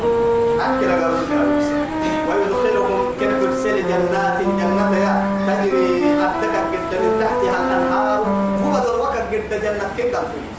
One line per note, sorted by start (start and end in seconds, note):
0.00 0.62 A#3
0.62 1.25 C4
1.27 1.88 D4
1.88 2.49 D#4
2.49 3.13 B3
3.17 3.80 C4
3.81 4.42 F3
4.42 5.68 G3
5.68 5.99 C4
5.99 6.30 D4
6.30 6.94 E4
6.97 7.27 A3
7.27 7.56 B3
7.56 8.20 C4
8.23 8.84 G3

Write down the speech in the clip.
أنك لا قالوا لي أويس ويدخلهم كنح السل جنات جنة يا تجري أدك جدا من تحتها الأنهار هو دروك جدا جنة كده